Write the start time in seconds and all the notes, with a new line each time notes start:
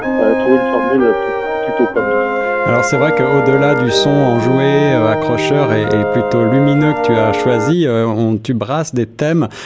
0.00 C4 D#4 C5 G#5
0.50 F4
0.97 C#4 G4 A#4 G5
1.45 D#4
1.95 G#3 C4 C5 F5
2.43 F4
2.91 A#3 D4 A#4
3.36 G#3
3.86 G3 D#4 G5
4.37 F3 G#4
4.84 D#3 A#4
5.34 G4
5.82 G#3 C5 F5
6.77 A#3 D4 A#4
7.25 G#4